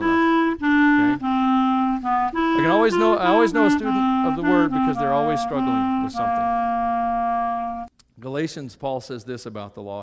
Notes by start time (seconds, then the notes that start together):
0.00 E4
0.60 D4
1.19 C4
2.01 B3
2.32 E4
2.88 F4
3.22 E4
3.51 D4
3.80 C4
4.39 D4
4.68 C4
4.94 A#3
5.52 C4
6.13 A#3